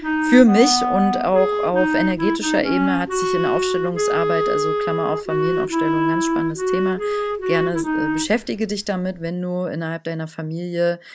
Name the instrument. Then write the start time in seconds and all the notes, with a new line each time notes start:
clarinet
0.00 D#4
0.43 B3
1.32 G#4
1.71 D#4
2.16 E4
2.39 D#4
2.61 C#4
3.07 F#4
3.92 G#4
5.25 F#4
5.68 E4
6.54 F#4
6.96 G#4
7.39 F#4
7.72 E4
7.82 D#4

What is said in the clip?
für mich und auch auf energetischer Ebene hat sich in Aufstellungsarbeit, also Klammer auf Familienaufstellung, ganz spannendes Thema. Gerne äh, beschäftige dich damit, wenn du innerhalb deiner Familie